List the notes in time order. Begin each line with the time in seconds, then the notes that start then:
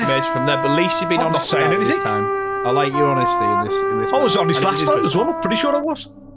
0.01 E4
1.49 G4
2.92 F4
3.66 G4
5.12 E4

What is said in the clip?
information from there. But at least you've been I'm not honest saying about it this anything. time. I like your honesty in this. In this, I was honest last time as well. I'm pretty sure I was.